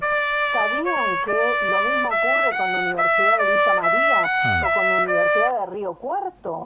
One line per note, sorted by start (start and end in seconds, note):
0.01 0.84 D5
0.84 1.26 C#5
1.27 2.10 D5
2.10 2.51 E5
2.51 2.93 F#5
2.97 3.38 E5
3.38 3.80 D5
3.82 4.23 E5
4.23 4.64 F#5
4.64 5.06 E5
5.07 5.49 D5